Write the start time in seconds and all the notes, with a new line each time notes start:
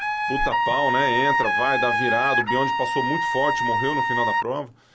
0.00 G#5
0.51 A#5
1.44 G#5
2.46 A#5